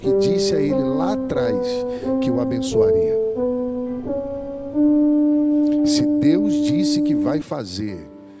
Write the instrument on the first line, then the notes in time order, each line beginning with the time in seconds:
tuba
0.02 G3
0.68 C4
1.33 B3
2.03 C4
2.72 A3
3.35 B3
4.05 C#4
4.73 D4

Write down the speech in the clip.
que disse a ele lá atrás que o abençoaria. Se Deus disse que vai fazer,